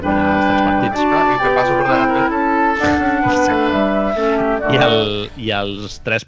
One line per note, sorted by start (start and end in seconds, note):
0.00 0.93 G3
0.00 0.92 D4
0.00 0.91 B4
0.00 0.94 G5
0.91 1.39 D4
0.91 1.39 F#4
0.91 1.83 D5
0.91 1.38 A5
1.38 1.85 B3
1.38 1.62 G4
1.38 2.30 G5
1.63 1.86 F4
1.84 2.30 C4
1.84 2.76 E4
1.84 2.07 C5
2.08 2.29 A#4
2.29 2.75 C#4
2.29 3.21 A4
2.29 2.77 A5
2.76 4.13 D4
2.76 2.98 D4
2.76 3.69 F#5
2.98 3.21 C#4
3.21 3.48 B3
3.21 4.13 B4
3.48 3.71 A3
3.69 4.15 G3
3.69 4.58 E5
4.15 4.60 A3
4.15 4.60 C#4
4.15 4.37 A4
4.37 4.60 G4
4.58 5.08 D3
4.58 5.06 A3
4.58 5.06 F#4
4.58 5.04 D5